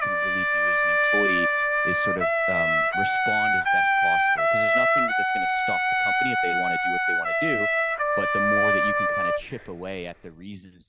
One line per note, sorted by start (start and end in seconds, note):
0.00 2.17 D5
2.19 2.91 E5
2.91 3.64 F#5
3.65 4.37 G5
4.37 5.08 E5
5.08 7.24 F#5
7.24 7.96 E5
7.98 9.42 D5